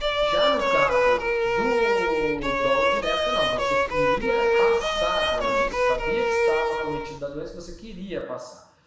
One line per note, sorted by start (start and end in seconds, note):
0.00 0.59 D5
0.59 0.88 C#5
0.88 1.18 B4
1.19 2.39 A#4
2.42 3.02 C#5
3.02 3.58 D#5
3.58 3.88 C#5
3.90 4.20 B4
4.21 4.80 A#4
4.80 5.40 D#5
5.40 5.70 C#5
5.72 5.98 B4
5.98 7.18 A#4